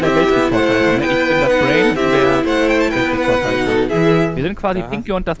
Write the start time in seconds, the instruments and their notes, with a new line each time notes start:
0.00 cello C4, viola E4, violin G4 E5
0.29 cello B3
0.51 cello A3, violin C5 F#5
0.99 cello B3, violin B4 G5
1.48 viola D#4, violin F#5
1.71 violin A4
1.95 cello C4, viola E4, violin G4 E5
2.22 cello B3
2.44 cello A3, violin C5 F#5
2.69 violin G5
2.80 violin A5
2.90 cello B3, violin B4 G5
3.17 violin F#5
3.41 cello B2, viola D#4
3.65 violin A4
3.88 cello E3, viola E4, violin G#4 E5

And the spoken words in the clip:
der Weltrekordhalter, ne? Ich bin das Brain und du der Weltrekordhalter. Wir sind quasi Da- Pinky und das